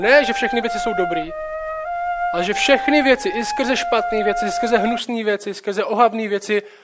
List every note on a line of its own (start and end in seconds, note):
0.00 0.62 G5
0.62 1.24 F5
1.26 1.84 D#5
1.84 2.47 F5
2.50 3.12 G5
3.14 3.75 G#5
3.75 4.98 F5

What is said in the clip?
Ne, že všechny věci jsou dobrý, ale že všechny věci, i skrze špatné věci, i skrze hnusné věci, skrze ohavné věci,